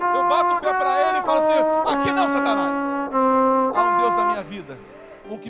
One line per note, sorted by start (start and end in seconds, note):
0.00 0.62 F4
0.63 1.24 F#4
1.24 1.87 D#4
1.88 3.11 C#4
3.11 3.73 C4
3.75 4.38 F4